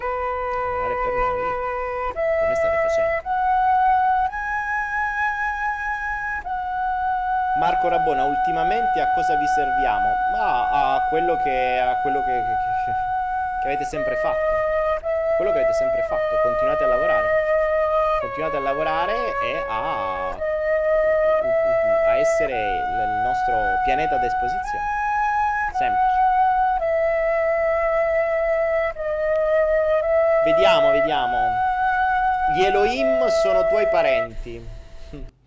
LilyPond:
\new Staff \with { instrumentName = "flute" } { \time 4/4 \tempo 4 = 56 b'2 e''4 fis''4 | gis''2 fis''2~ | fis''1~ | fis''4 dis''4 e''4 dis''4~ |
dis''4 cis''2 dis''4 | e''4 fis''2 gis''4 | fis''4 e''2 dis''4 | e''4 fis''4.~ fis''16 e''4~ e''16 | }